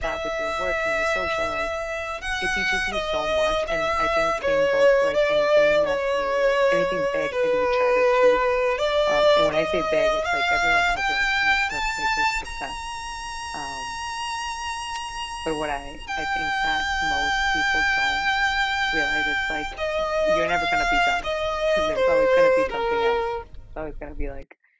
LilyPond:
\new Staff \with { instrumentName = "violin" } { \time 4/4 \tempo 4 = 82 e''2. fis''4 | dis''4 e''4 cis''4 d''4 | cis''2 b'2 | d''4 dis''4 f''4 g''4 |
a''4 ais''2.~ | ais''2 g''2~ | g''2. dis''4 | f''4 dis''4 c''4 ais'4 | }